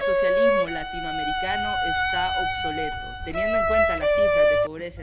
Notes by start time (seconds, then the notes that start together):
0.00 C#5
0.66 F#5
3.33 E5
4.01 D5